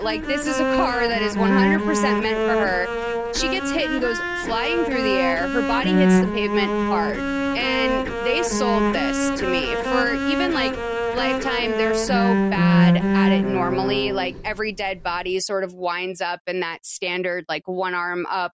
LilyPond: \new Staff \with { instrumentName = "cello" } { \time 4/4 \tempo 4 = 134 dis'8 d'8 c'4 ais8 gis8 g4 | gis4 a4 ais4. c'8 | cis'8 dis'8 f'4 ais4 c'4 | cis'4 fis4 gis2 |
cis'4 c'4 ais4 gis4 | cis'4 c'8 ais8 c'8 cis'4 c'8 | ais4 c'8 ais8 a4 g4 | f4 g4 c2 | }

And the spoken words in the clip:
Like this is a car that is 100% meant for her. She gets hit and goes flying through the air. Her body hits the pavement hard. And they sold this to me for even like Lifetime, they're so bad at it normally. Like every dead body sort of winds up in that standard, like one arm up,